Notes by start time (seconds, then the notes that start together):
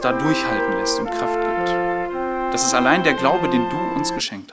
0.00 C4 E4 G4 C5
0.54 A#3
1.04 A3 F4 A4 F5
1.56 F3
2.09 C4 C5 G5
2.64 E4
3.15 F3 F4 A5
3.68 E4